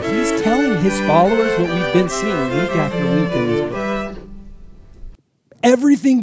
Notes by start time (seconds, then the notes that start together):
0.00 C#4 E4 A4 E5
0.40 D4 F#5
0.81 G3 B4 G5
1.24 A3 A4 C5 F#5
1.62 B3 G4 D5 G5
2.07 C4 C5 E5
2.27 B3
2.49 A3 F4 F5
2.67 G3 G4 E5
2.90 F3 A4 D5
3.28 D3 F4 B4
3.47 A4
3.71 G3 G4 B4 E5